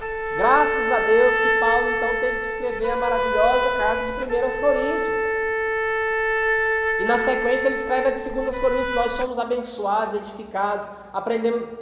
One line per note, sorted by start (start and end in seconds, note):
0.00 2.82 A4
2.82 4.25 B4
4.28 8.52 A4
8.52 9.23 B4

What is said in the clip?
graças a Deus que Paulo então teve que escrever a maravilhosa carta de 1 aos Coríntios. E na sequência ele escreve a de 2 aos Coríntios, nós somos abençoados, edificados, aprendemos.